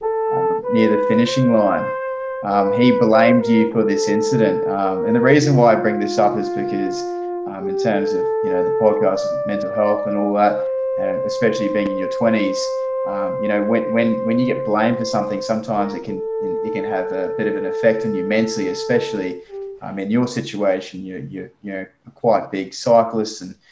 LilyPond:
\new Staff \with { instrumentName = "horn" } { \time 4/4 \tempo 4 = 97 a'4 b'4 c''2 | b'4 c''8 ais'8 a'4.~ a'16 ais'16~ | ais'8. f'2.~ f'16~ | f'16 g'8 a'2 d''4~ d''16~ |
d''8. c''2.~ c''16~ | c''1~ | c''4. ais'8 a'2~ | a'2.~ a'8 g'8 | }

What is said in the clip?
um, near the finishing line. Um, he blamed you for this incident, um, and the reason why I bring this up is because, um, in terms of you know the podcast, mental health, and all that, uh, especially being in your twenties, um, you know when when when you get blamed for something, sometimes it can it can have a bit of an effect on you mentally, especially. Um, in your situation, you you you're quite big cyclist, and